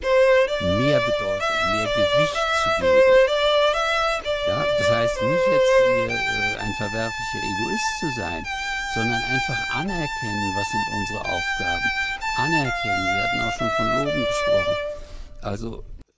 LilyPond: \new Staff \with { instrumentName = "violin" } { \time 4/4 \tempo 4 = 128 c''4 d''2 e''4 | d''4 e''4 c''4 d''4 | e''4 d''2 c''4~ | c''4 g''4 a''2~ |
a''2 g''2~ | g''4 a''2. | g''2 a''4 f''4~ | f''4 e''4 d''2 | }